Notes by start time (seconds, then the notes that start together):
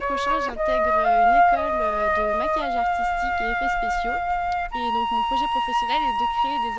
0.00 C#5
0.55 D#5
1.04 F5
1.56 D#5
2.61 F5
4.71 A#5